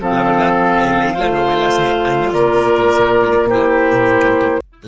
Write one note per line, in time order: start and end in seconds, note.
0.00 1.15 F3
0.00 1.17 C4
0.00 1.13 A4
0.00 2.32 F5
1.13 2.31 A3
1.13 3.48 F4
1.13 2.29 C5
2.31 4.61 A#3
2.31 3.48 A#4
2.31 3.48 D5
3.48 4.61 E4
3.48 4.61 G4
3.48 4.61 C5